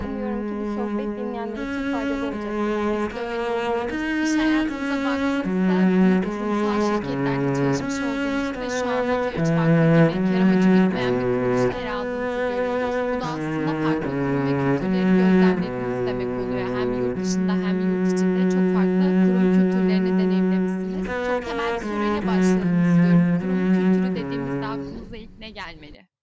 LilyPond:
\new Staff \with { instrumentName = "cello" } { \time 4/4 \tempo 4 = 77 gis2 cis'4 gis4 | ais4 dis'4 cis'4 fis4 | gis4 cis4 cis'4 b4 | e4 fis4 b,4 b4~ |
b4 dis4 cis4 fis4 | b,2 fis2~ | fis2. b8 ais8 | gis8 fis8 f4 fis4 cis4 | }